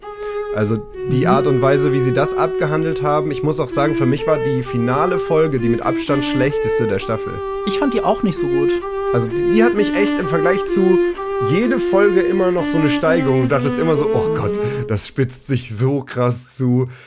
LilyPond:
\new Staff \with { instrumentName = "viola" } { \time 4/4 \tempo 4 = 129 gis'2 fis'2~ | fis'1 | e'4 a'4 g'2 | f'8 e'8 d'4 a'4 g'4~ |
g'2 f'4 g'4 | f'4 d'4 g'4 f'4 | g'4 f'2 d'4 | c'4 b4 a4 gis4 | }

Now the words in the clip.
Also die Art und Weise, wie sie das abgehandelt haben, ich muss auch sagen, für mich war die finale Folge die mit Abstand schlechteste der Staffel. Ich fand die auch nicht so gut. Also die, die hat mich echt im Vergleich zu jede Folge immer noch so eine Steigerung. Du dachtest immer so, oh Gott, das spitzt sich so krass zu.